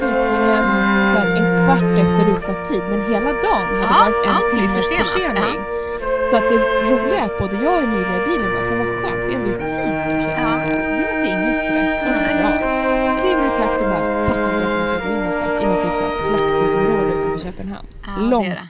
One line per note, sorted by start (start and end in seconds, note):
0.00 0.60 A3
0.00 1.20 C4
0.00 1.20 C5
0.00 1.79 F5
0.63 1.20 G3
1.20 2.39 F3
1.20 9.60 F4
1.20 1.80 A#4
1.79 2.40 A4
1.79 2.39 D#5
2.39 5.99 A#3
2.39 6.02 A#4
2.39 6.00 D5
5.99 7.19 A3
5.99 7.20 C5
7.19 8.39 A#3
7.19 12.60 A#4
7.19 9.58 D5
8.40 9.59 A#2
9.58 10.79 D#3
9.58 15.00 D#4
9.58 13.78 G5
10.79 12.00 D#4
12.00 12.60 D4
12.60 13.20 C4
12.60 15.00 C5
13.20 13.79 A#3
13.79 14.99 G#3
13.79 15.60 F5
14.99 16.19 A#3
14.99 16.21 D4
14.99 17.39 A#4
15.62 17.42 D#5
16.20 17.39 D#3
16.20 17.41 G4